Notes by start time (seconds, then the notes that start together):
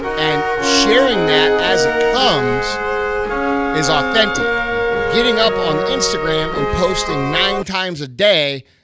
0.00 D#4 F#4 A#4 F#5
0.57 C#4 F4
1.09 C4 D#4 G#4
1.65 A#3 A#4
2.17 G#3 G#4 C5
3.28 C#4 C#5 F5
3.80 C4
4.38 A#3 A#4
4.94 G#3
5.44 F#3 D#5
6.55 G#3 G#4 C5
7.08 F#4